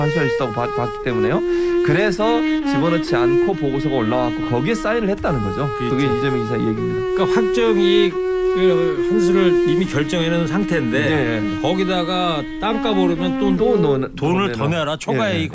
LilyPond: \new Staff \with { instrumentName = "viola" } { \time 4/4 \tempo 4 = 137 ais'4 gis'4. fis'8 f'4~ | f'4 dis'4 cis'8 dis'8 f'4 | dis'1 | gis'2.~ gis'8 fis'8~ |
fis'4. f'4 fis'4.~ | fis'8 f'2 dis'4.~ | dis'1~ | dis'4 cis'4 c'4 gis4 | }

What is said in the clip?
환수할 수 있다고 봤- 봤기 때문에요. 그래서 집어넣지 않고 보고서가 올라왔고 거기에 사인을 했다는 거죠. 그 그렇죠. 게 이재명 이사의 얘기입니다. 그러니까 확정 이익을 환수를 이미 결정해 놓은 상태인데 네. 거기다가 땅값 오르면 또, 또 넣, 돈을 더 내라 초과이익